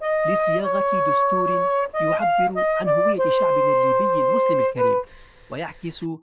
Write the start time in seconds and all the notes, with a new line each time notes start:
0.00 D#5
0.61 C#5
1.93 D#5
2.18 F5
2.54 D#5
2.84 D5
3.16 C5
4.74 B4